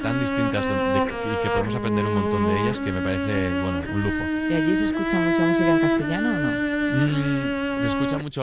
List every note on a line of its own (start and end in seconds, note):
0.00 0.54 C#4
0.54 1.09 C4
1.10 1.64 A#3
1.65 2.73 G#3
2.73 3.82 C#4
3.85 4.93 D#4
4.93 6.00 E4
6.00 7.09 D4
7.09 8.18 C#4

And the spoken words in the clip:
tan distintas donde, y que podemos aprender un montón de ellas que me parece, bueno, un lujo. ¿Y allí se escucha mucha música en castellano o no? Mm, escucha mucho